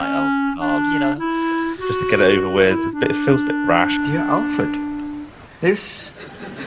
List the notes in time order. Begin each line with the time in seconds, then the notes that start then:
0.00 C#4
0.57 D4
1.16 E4
1.78 F#4
2.66 E4
2.92 D4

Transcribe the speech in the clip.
like, oh God, you know. Just to get it over with, it's a bit, it feels a bit rash. Dear Alfred, this